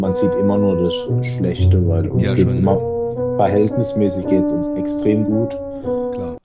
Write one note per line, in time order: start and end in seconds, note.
0.02 1.08 B3
1.08 1.57 B2
1.57 2.10 F#2
2.12 2.65 B2
2.65 3.15 A#3
3.15 3.69 B3
3.70 4.23 C#4
4.24 5.30 D4
5.30 5.83 C#4
5.84 6.37 B3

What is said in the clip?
man sieht immer nur das Schlechte, weil uns Ja, geht es schon, immer, ja. verhältnismäßig geht es uns extrem gut, Klar.